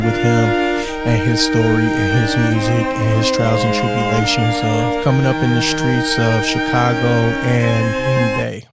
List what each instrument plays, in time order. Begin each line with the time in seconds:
0.00 cello D4, viola F4, violin A#4 F5
0.83 cello D#4, viola D#4, violin G5
2.11 cello D4
2.52 cello C4, violin C5
3.38 cello G#3, violin F5
4.20 cello A#3, viola D4, violin A#4
5.07 cello D#3, viola D#4, violin G5
5.93 cello D#4
6.76 cello C#4
7.58 cello C4, violin C5 G#5